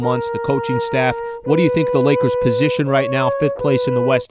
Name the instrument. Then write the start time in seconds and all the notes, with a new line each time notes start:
horn
0.01 A#4
1.44 B4
2.84 C#5
3.57 B4